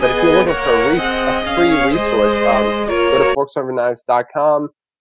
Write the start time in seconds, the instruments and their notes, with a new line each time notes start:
0.00 cello B3, viola G#4, violin D#5 G#5
0.46 cello A#3, viola A#4, violin C#5 F#5
0.95 cello C4, viola G#4, violin D#5
1.45 cello C#4, violin F5
1.68 violin C#5
1.89 violin C5 D#5
1.95 cello G#3
2.88 cello A#3, viola F4, violin A#4 C#5
3.14 viola F#4